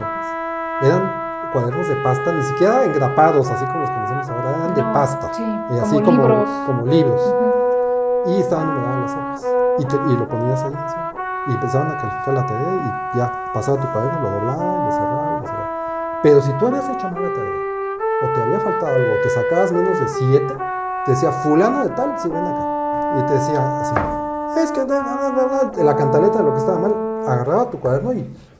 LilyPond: \new Staff \with { instrumentName = "trombone" } { \time 4/4 \tempo 4 = 70 e'2 gis'2 | fis'4 e'2 cis'4 | b2 cis'4 b8 cis'8 | dis'8 e'8 fis'2. |
e'4 d'4 e'4. fis'8 | g'4 a'4 b'4 a'8 g'8 | fis'4. e'8 d'2~ | d'4 cis'4 a2 | }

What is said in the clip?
hojas. Eran cuadernos de pasta, ni siquiera engrapados, así como los conocemos ahora, eran de No, pasta. sí, Eh, como libros. Como libros. Ujú. Y estaban numeradas las hojas. Y, te- y lo ponías ahí encima. Y empezaban a calificar la tarea y ya, pasaba tu cuaderno, lo doblaba y lo cerraba y lo cerraba. Pero si tú habías hecho mal la tarea, o te había faltado algo, o te sacabas menos de 7, te decía, fulano de tal, sí, ven acá. Y te decía así, es que bla, bla, bla, bla, bla", la cantaleta de lo que estaba mal, agarraba tu cuaderno y